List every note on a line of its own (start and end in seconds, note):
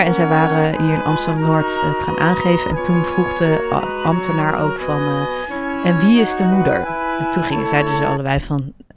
0.00 0.70 A#3
0.00 0.69 C#4
0.00 0.68 C#5
0.00 0.69 F#5
0.69 1.38 G#3
0.69 1.03 D#4
0.69 1.36 B4
0.69 1.38 G#5
1.06 1.37 F4
1.36 2.06 D#4
1.36 2.74 F#4
1.36 2.04 A#4
1.36 2.72 A#5
2.06 3.44 B3
2.06 2.74 D#5
2.72 3.40 F4
2.72 3.78 C#5
2.72 3.40 G#5
3.40 3.77 A#3
3.40 5.44 F#4
3.40 4.77 A#5
3.77 4.11 G#3
3.77 4.10 B4
4.10 4.77 F#3
4.10 4.44 C#5
4.45 4.79 A#4
4.77 5.46 B3
4.77 5.48 D#5
4.77 6.13 G#5
5.47 6.12 C#4
5.47 6.12 E4
5.47 6.49 C#5
6.12 6.80 D#4
6.12 6.81 F#4
6.12 6.82 F#5
6.49 7.51 B4
6.82 8.17 E4
6.82 7.53 E4
6.82 7.50 G#5
7.50 8.17 A3
7.50 8.17 C#5
7.50 8.17 A5